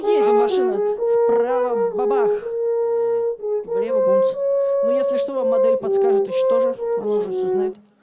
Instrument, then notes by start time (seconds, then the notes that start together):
horn
0.02 G#4
0.49 F#4
0.72 G#4
0.98 A#4
1.46 B4
1.68 A#4
1.91 G#4
2.41 A#4
3.39 G#4
3.67 A#4
3.87 C5
4.33 C#5
5.33 C5
5.80 G4
6.27 C5
6.78 A#4
7.01 G#4
7.24 F#4